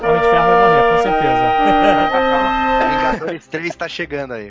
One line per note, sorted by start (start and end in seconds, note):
0.00 1.04 A#3
0.00 2.10 A#4
0.00 1.04 D5
0.00 1.04 F5
1.04 1.56 D#4
1.04 3.14 D#5
1.04 2.09 G5
1.57 2.09 D4
2.09 3.16 C4
2.09 3.15 C5
2.09 3.14 A5